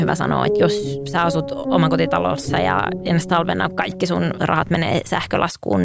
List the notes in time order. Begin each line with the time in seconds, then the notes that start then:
0.00 F#3
0.42 G#3
0.82 C#3
1.23 C#4
1.64 C4
2.02 C#4
2.47 C#3
2.86 F#3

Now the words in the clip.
hyvä sanoa, että jos sä asut omakotitalossa ja ensi talvena kaikki sun rahat menee sähkölaskuun,